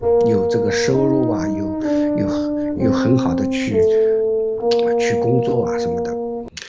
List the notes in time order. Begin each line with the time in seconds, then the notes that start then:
0.01 A#3
0.93 D#4
1.83 D4
2.79 C4
3.71 A3
4.60 A#3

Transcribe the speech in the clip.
有这个收入啊，有有有很好的去去工作啊什么的。